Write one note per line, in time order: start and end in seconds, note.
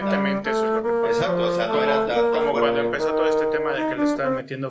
0.00 0.42 G3
0.44 0.82 A3
0.82 1.24 A#3
1.26 1.66 F3
1.66 2.08 A3
2.13 2.52 A#3
2.52 2.94 A#2
2.97 3.76 D#3
3.76 3.96 D#4
3.96 4.17 D4
4.22 4.41 C4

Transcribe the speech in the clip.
evidentemente eso es lo que pasó. Exacto, o sea, no como, era tan- tan Como fuerte. cuando empezó todo este tema de que le estaban metiendo